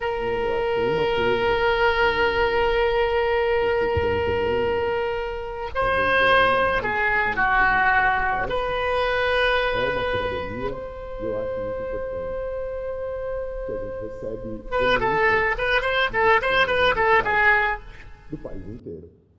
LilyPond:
\new Staff \with { instrumentName = "oboe" } { \time 4/4 \tempo 4 = 108 ais'1~ | ais'1~ | ais'2~ ais'16 c''4.~ c''16~ | c''16 gis'4 fis'2 b'8.~ |
b'2.~ b'16 c''8.~ | c''1~ | c''2~ c''8 b'8 a'4 | b'8 c''8 a'8 c''8 b'8 a'8 gis'4 | }